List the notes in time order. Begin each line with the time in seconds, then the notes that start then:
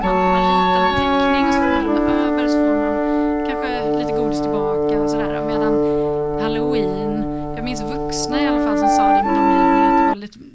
0.00 F#3 F#4 C#5 A5
0.89 C#4 G#5
1.39 E4
1.61 B4
1.81 D4 A4 F#5
2.28 D4
3.72 D3
8.28 D4
8.81 G5
9.22 C#4 E4 A5